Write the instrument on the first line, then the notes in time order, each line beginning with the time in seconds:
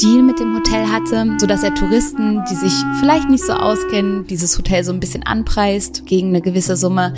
clarinet
0.00 E4
1.24 D4
2.10 C#4
2.33 B3
2.52 C#4
3.38 F#4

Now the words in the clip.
Deal mit dem Hotel hatte, sodass er Touristen, die sich vielleicht nicht so auskennen, dieses Hotel so ein bisschen anpreist gegen eine gewisse Summe.